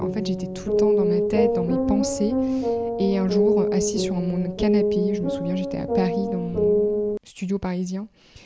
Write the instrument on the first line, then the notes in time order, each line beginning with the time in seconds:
tuba
0.00 F#3
0.66 G#3
1.33 A#3
1.67 C4
1.98 C#4
2.30 C4
2.62 A#3
3.28 G#3
3.96 F#3
4.57 G#3
5.23 C#4
5.88 A#3
6.54 G#3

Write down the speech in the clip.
En fait, j'étais tout le temps dans ma tête, dans mes pensées. Et un jour, assis sur mon canapé, je me souviens, j'étais à Paris, dans mon studio parisien,